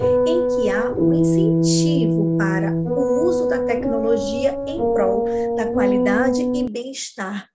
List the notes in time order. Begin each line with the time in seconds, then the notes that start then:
0.00 B3
0.97 E3
2.85 B3
3.82 C#4
4.78 A#3
5.73 B3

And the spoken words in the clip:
em que há um incentivo para o uso da tecnologia em prol da qualidade e bem-estar